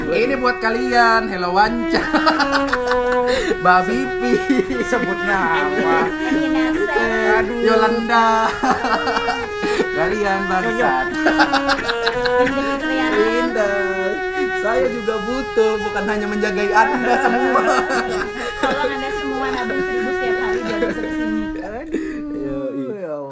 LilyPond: \new Staff \with { instrumentName = "cello" } { \time 4/4 \tempo 4 = 89 fis'2~ fis'8 e'8 dis'8 cis'8 | b4 fis'2 f'4 | fis'4 dis'4 f'8 fis'8 gis'4~ | gis'4 ais'4 gis'8 fis'8 f'4~ |
f'8 dis'8 cis'8 ais8 b8 cis'8 dis'8 e'8 | fis'2 gis'2 | fis'2. gis'4~ | gis'4 fis'4. e'8 dis'4 | }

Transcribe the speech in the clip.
Ini buat kalian, Hello Wanca. Babi Pi. sebut nama Eni Narse. Aduh. Yolanda. kalian bangsat. Winda Fitria. Linda, saya juga butuh, bukan hanya menjagai Anda semua. Tolong anda semua nabung seribu setiap hari biar bisa ke sini. Aduh.